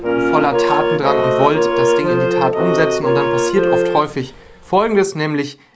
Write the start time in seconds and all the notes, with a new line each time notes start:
0.00 A#2 C#4 F4 A#4
0.49 A#3 F4 A#4 C#5
0.99 A3 F#4 C5 D#5
1.51 A#3 F4 A#4 C#5
2.02 F3 A4 C5
2.51 C3 F#4 D#5
3.00 A#3 F4 A#4 C#5
3.53 F3 A4 C5